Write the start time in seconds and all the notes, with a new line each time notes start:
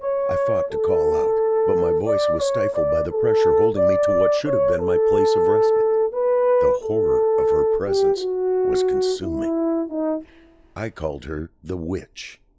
0.00 C#5
0.70 A4
2.05 D5
2.39 C#5
2.74 D5
3.10 A4
3.75 D5
4.44 C#5
4.78 A4
6.12 B4
6.81 A4
7.85 G4
8.16 F#4
9.21 E4
9.89 D#4